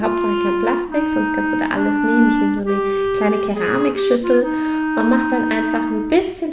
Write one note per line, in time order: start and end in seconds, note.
0.00 0.87 F4
0.87 1.72 D#4
1.72 2.61 D4
2.63 3.51 G4
3.52 3.94 G#4
3.94 4.16 G4
4.22 4.41 F4
4.41 6.17 D#4